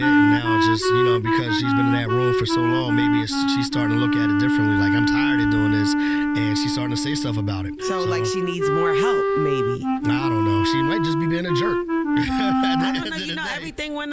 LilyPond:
\new Staff \with { instrumentName = "clarinet" } { \time 4/4 \tempo 4 = 147 d'4 e'4 fis'4 e'8 dis'8 | cis'4 fis'4 e'4 d'4 | cis'4 d'2.~ | d'1~ |
d'2. fis'4~ | fis'4 g'2. | c'8 d'8 e'2. | f'4 e'8 d'8 c'2 | }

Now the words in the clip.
it. And now it's just, you know, because she's been in that role for so long, maybe it's, she's starting to look at it differently. Like, I'm tired of doing this. And she's starting to say stuff about it. So, like she needs more help, maybe. I don't know. She might just be being a jerk. I don't know. You know, everything went